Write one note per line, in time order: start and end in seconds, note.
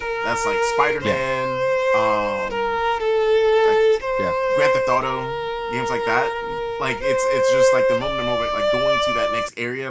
0.00 0.98 A#4
1.00 2.50 C5
2.50 3.00 A#4
3.00 4.00 A4
4.00 5.00 C5
5.00 7.00 A#4
7.00 8.00 C5
8.00 9.49 D5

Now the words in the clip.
That's like Spider Man, um, like Yeah. Grand Theft Auto games like that. Like it's it's just like the moment to moment, like going to that next area,